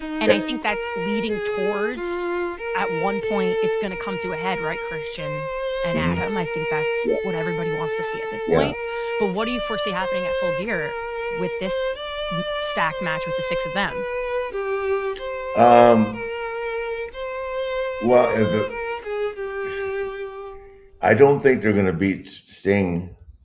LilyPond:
\new Staff \with { instrumentName = "violin" } { \time 4/4 \tempo 4 = 93 dis'4 ais'4 gis'4 f'4 | ais'4 a'4 ais'2 | c''4. ais'16 a'16 ais'4 a'4~ | a'4. ais'4 d''4 c''8~ |
c''8 ais'4. c''8 d''4. | c''4. b'4 g'4 c''8~ | c''4 ais'4. c''4. | ais'8 c''8 ais'8 gis'8 g'2 | }